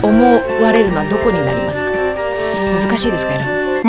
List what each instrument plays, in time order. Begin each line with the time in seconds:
0.00 cello A#3, viola E4, horn C5, clarinet G5
0.44 cello A3, viola F#4, clarinet A5
0.87 cello G3, viola G4, horn A#4, clarinet A#5
1.08 cello A3, horn C5
1.27 cello A#3, horn D5
1.50 cello C4
1.71 cello D4, viola F#4, clarinet A5
1.96 cello C4
2.14 cello A#3, viola G4, clarinet A#5
2.36 cello A3
2.56 cello G3
3.00 cello C4, horn D#5, clarinet A5
3.42 cello D4, viola F#4, horn D5
3.65 horn C5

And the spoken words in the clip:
思われるのはどこになりますか？難しいですか選ぶ？